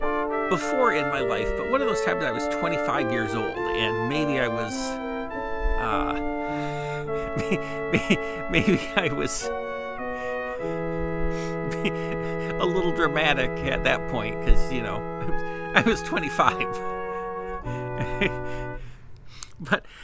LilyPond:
<<
  \new Staff \with { instrumentName = "trumpet" } { \time 4/4 \tempo 4 = 102 d''8 e''8 f''4 e''2 | f''4 g''4 a''4 g''4~ | g''4 a''4 f''2 | e''1 |
fis''4 dis''4 e''2~ | e''1~ | e''2 gis''2 | cis''2 b'2 | }
  \new Staff \with { instrumentName = "horn" } { \time 4/4 a'4 d''2 cis''4 | d''4 c''8 ais'8 a'4 d''4 | c''8 ais'8 a'2.~ | a'1 |
cis''4 b'2.~ | b'1~ | b'1 | ais'2 fis'2 | }
  \new Staff \with { instrumentName = "trombone" } { \time 4/4 f'8 g'8 a'4 ais'4 a'4~ | a'4 g'4 f'2 | e'2 d'2 | cis'1 |
fis'2 gis'2~ | gis'1~ | gis'1 | fis'2 d'2 | }
  \new Staff \with { instrumentName = "tuba" } { \time 4/4 d'2 g4 a4 | d'4 e'4 f'4 ais4 | c'4 cis'4 d'4 d4 | a1 |
ais4 b4 e2~ | e1~ | e1 | fis2 b,2 | }
>>